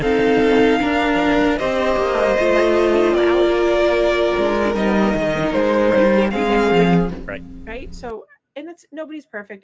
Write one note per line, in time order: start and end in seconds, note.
0.00 0.79 C4
0.00 0.81 D#4
0.00 0.79 A4
0.00 1.58 F5
0.79 1.58 D4
0.79 1.60 D4
0.79 1.58 A#4
1.58 1.96 C4
1.58 2.38 G4
1.58 3.16 C5
1.58 3.15 D#5
1.96 2.35 A#3
2.38 3.14 A3
2.38 4.74 F4
3.14 4.32 A#3
3.14 6.31 A#4
3.14 4.73 D5
4.38 4.74 G#3
4.74 5.14 G3
4.74 6.29 D#4
4.74 5.52 D#5
5.14 5.53 D#3
5.52 5.93 G#3
5.52 6.30 C5
5.93 6.32 G3
6.29 6.71 G#3
6.29 7.08 C4
6.29 7.10 G#4
6.29 7.09 F5
6.71 7.10 F3